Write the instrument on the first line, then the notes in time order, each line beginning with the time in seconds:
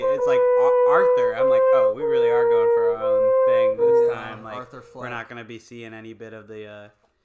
horn
0.00 C5
0.17 B4
1.37 C5
1.99 A#4
3.00 C5
3.78 A#4